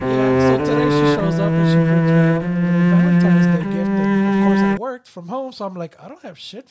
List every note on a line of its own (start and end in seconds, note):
0.01 0.58 C3
0.58 1.18 D3
1.20 2.40 E3
2.41 3.61 F3
3.61 4.77 G3